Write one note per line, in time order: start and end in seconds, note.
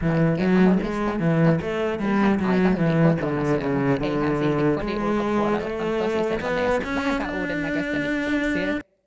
0.01 0.38 E3
0.38 0.78 F#3
0.83 1.19 G#3
1.19 1.59 E3
1.61 1.99 A3
1.99 2.39 G3
2.39 2.77 F#3
2.77 3.17 E3
3.21 3.61 D3
3.61 3.99 C#3
3.99 4.79 D3
4.80 5.60 G#3
5.60 6.40 A3
6.40 6.80 B3
6.84 7.21 C#4
7.21 8.81 D4